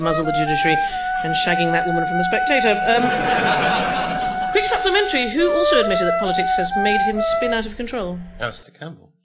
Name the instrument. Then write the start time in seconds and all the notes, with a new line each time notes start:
flute
0.00 D#5
0.23 F5
0.45 G5
0.89 F#5
5.38 D5
5.82 E5
6.24 F#5
6.69 G5
7.15 E5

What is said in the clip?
muzzle the judiciary, and shagging that woman from the Spectator. Um, quick supplementary: Who also admitted that politics has made him spin out of control? Alastair Campbell.